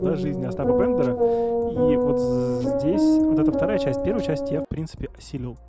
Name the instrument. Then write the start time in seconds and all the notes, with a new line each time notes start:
tuba
0.00 F#3
0.62 B3
1.17 A#3
1.75 B3
2.63 C#4
2.92 D#4
3.51 C#4